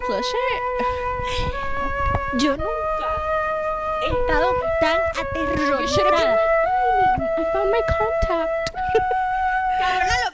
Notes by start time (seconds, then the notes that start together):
0.00 B4
1.52 C#5
2.57 D#5
4.10 B4
4.61 E5
5.15 C#5
5.90 D5
6.14 E5
6.65 F#5
7.17 E5
8.73 F#5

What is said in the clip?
flush it? Yo nunca he estado tan You should have been like, I mean, I found my contact. Cabrona, lo,